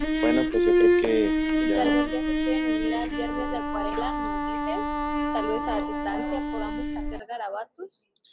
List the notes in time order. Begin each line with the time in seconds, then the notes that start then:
0.00 D#4
0.52 F4
1.07 D#4
1.82 D4
2.06 D#4
3.10 D4